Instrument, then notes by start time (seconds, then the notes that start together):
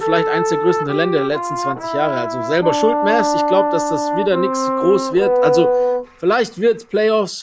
trombone
0.00 A4
0.88 G4
1.33 F4
1.76 E4
2.60 D4
4.30 C4
5.17 B3